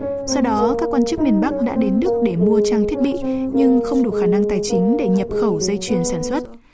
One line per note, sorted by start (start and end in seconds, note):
0.00 0.27 C#4
0.27 0.57 C4
0.57 1.16 A#3
1.17 1.46 D#4
1.47 1.74 C#4
1.74 2.03 C4
2.04 2.34 A#3
2.39 2.93 G#3
2.93 3.21 C#4
3.21 3.51 C4
3.54 4.09 A#3
4.09 4.68 G#3
4.69 5.28 A#3
5.30 5.59 G#3
5.59 5.88 F#3
5.88 6.45 B3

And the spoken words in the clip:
Sau đó, các quan chức miền Bắc đã đến Đức để mua trang thiết bị, nhưng không đủ khả năng tài chính để nhập khẩu dây chuyền sản xuất.